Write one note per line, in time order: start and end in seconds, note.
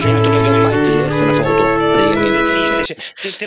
0.00 0.73 A2
0.00 0.72 C#4
0.00 0.71 E4
0.00 1.09 A4
0.71 1.45 D3
0.71 1.43 D4
0.71 1.07 F#4
1.08 1.44 G#4
1.08 1.42 B4
1.42 2.13 A3
1.42 2.86 E4
1.42 2.16 A4
1.42 1.78 C#5
1.79 2.13 D5
2.13 2.84 G#3
2.13 2.86 B4
2.13 2.85 E5